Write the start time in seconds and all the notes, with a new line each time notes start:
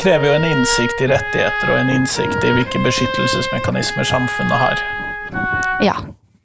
0.00 A#4
1.06 G#4
2.14 A#4
2.65 C5
3.72 G#4
5.32 F#4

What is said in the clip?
krever jo en innsikt i rettigheter og en innsikt i hvilke beskyttelsesmekanismer samfunnet har. Ja.